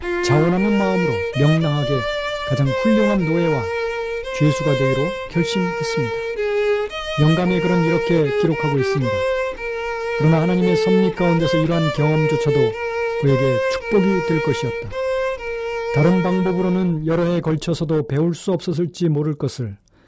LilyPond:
\new Staff \with { instrumentName = "violin" } { \time 4/4 \tempo 4 = 113 f'4 ais'4. dis''8 d''4~ | d''4 c''4 ais'2 | c''2 ais'2 | gis'4 dis''4 ais'4. gis'8 |
ais'8 g'8 c''4 ais'2 | a'4 ais'8 c''8 d''8 ais'4 a'8 | ais'4 c''4 ais'2 | c''4 ais'2. | }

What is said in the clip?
자원하는 마음으로 명랑하게 가장 훌륭한 노예와 죄수가 되기로 결심했습니다. 영감의 글은 이렇게 기록하고 있습니다. 그러나 하나님의 섭리 가운데서 이러한 경험조차도 그에게 축복이 될 것이었다. 다른 방법으로는 여러 해에 걸쳐서도 배울 수 없었을지 모를 것을